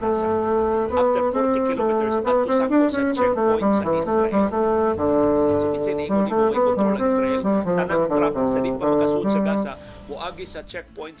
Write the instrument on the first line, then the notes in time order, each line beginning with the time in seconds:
bassoon
0.00 A3
0.89 B3
1.32 C4
1.77 A3
2.24 B3
2.46 C4
2.69 D4
2.91 C#4
3.16 B3
3.34 A3
3.60 G3
3.83 E3
4.05 A3
4.31 G3
4.50 A3
4.96 D3
6.08 G3
6.29 A3
6.53 B3
6.76 G3
6.97 C4
7.43 G3
7.64 F3
7.88 E3
8.08 D3
8.33 C3
8.81 D3
9.22 G3